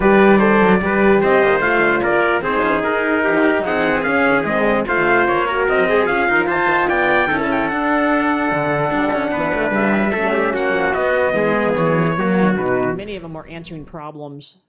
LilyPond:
<<
  \new Staff \with { instrumentName = "trumpet" } { \time 4/4 \tempo 4 = 148 d''2. dis''4 | f''4 d''4 c''4 ais'4~ | ais'4 fis''4 f''4 dis''4 | f''4 cis''4 dis''4 f''4 |
a''4 g''4~ g''16 a''16 g''8 fis''4~ | fis''1 | e''2 fis''4 dis''4~ | dis''4 cis''2 b'4 | }
  \new Staff \with { instrumentName = "trumpet" } { \time 4/4 b'4 c''4 b'4 c''4~ | c''4 ais'4 gis'2 | g'4 gis'2. | c''4. ais'4 gis'4 ais'8 |
c''4 d''4 a'2~ | a'2. b'4~ | b'4 a'8 g'8 fis'2 | gis'2 fis'2 | }
  \new Staff \with { instrumentName = "horn" } { \time 4/4 g'4 a'4 g'2 | f'2 dis'2~ | dis'2 cis'4 c'4 | f'4. fis'4 gis'8 f'4~ |
f'2 e'4 d'4~ | d'1~ | d'4 cis'2 b4~ | b2 ais4 dis'4 | }
  \new Staff \with { instrumentName = "cello" } { \time 4/4 g4. fis8 g4 c'8 ais8 | a4 ais4 c'8 cis'8 dis'4~ | dis'4 c'4 cis'4 gis4 | a4 ais4 c'4 cis'8 dis'8 |
f'4 b4 cis'4 d'4~ | d'4 d4 d'8 cis'8 b8 a8 | g4 a4 ais4 b4 | gis4 e4 fis4 b,4 | }
>>